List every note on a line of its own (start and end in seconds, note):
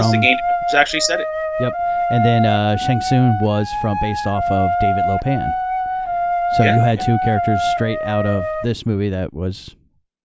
0.00 0.87 F5
0.88 1.72 D#5
1.72 2.59 F5
2.60 3.47 F#5
3.47 4.34 G#5
4.34 5.21 F5
5.21 6.06 F#5
6.06 6.92 F5
6.96 7.36 F#5
7.36 7.78 F5
7.78 8.65 D#5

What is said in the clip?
from the game developers actually said it. Yep. And then uh, Shang Tsung was from based off of David Lo Pan. So Yeah, you had yeah. two characters straight out of this movie that was,